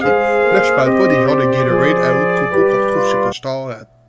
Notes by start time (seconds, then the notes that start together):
0.00 G#3 G#4 C5 F5
0.43 A#3
0.84 C4 G4 D#5
1.27 D5
1.67 F3 G#4
2.50 G3 G4 B4
2.93 F4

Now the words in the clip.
Puis là, je parle pas des genres de Gatorade à eau de coco qu'on retrouve chez Cochetor à